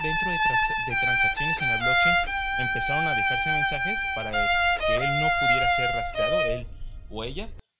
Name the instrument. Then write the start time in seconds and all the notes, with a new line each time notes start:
violin
0.00 A5
0.89 G5
1.35 A5
1.59 G5
1.80 F5
2.26 G5
4.32 F5
4.80 D#5
5.00 F5
6.14 D#5